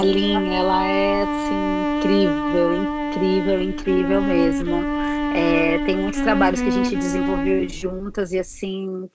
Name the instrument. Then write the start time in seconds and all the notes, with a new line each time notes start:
viola
0.00 D4
3.86 C#4
4.66 D4
6.14 C#4
6.55 B3
6.93 C#4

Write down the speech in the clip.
A linha, ela é assim, incrível, incrível, incrível mesmo. É, tem muitos trabalhos que a gente desenvolveu juntas e assim